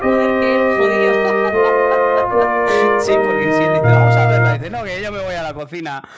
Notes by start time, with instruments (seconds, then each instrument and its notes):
0.00 tuba C4, trombone G4, horn C5, trumpet D#5
0.76 tuba G3, horn A#4
1.51 tuba A3, trombone F4, horn C5
2.30 tuba A#3, horn A#4, trumpet D5
2.66 tuba G#3
3.06 tuba G3, trombone D#4, trumpet D#5
3.42 tuba D#3
3.82 tuba A#2, trumpet F5